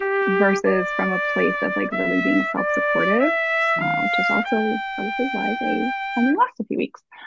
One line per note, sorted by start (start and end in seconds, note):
0.00 0.63 G4
0.65 1.91 D5
1.91 2.54 E5
2.56 3.19 D5
3.19 3.80 E5
3.80 4.44 F5
4.44 6.36 G5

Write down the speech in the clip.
versus from a place of like really being self-supportive, uh, Mm. which is also probably why they only last a few weeks.